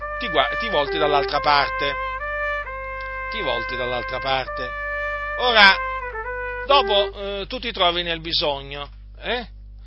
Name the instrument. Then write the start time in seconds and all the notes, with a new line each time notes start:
trumpet
0.00 D5
0.86 G4
1.34 C5
2.19 D5
2.65 C5
4.46 D5
5.57 C5
6.00 B4
6.13 A4
6.24 B4
6.69 G4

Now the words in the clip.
ti, ti volti dall'altra parte ti volti dall'altra parte. Ora, dopo eh, tu ti trovi nel bisogno, eh?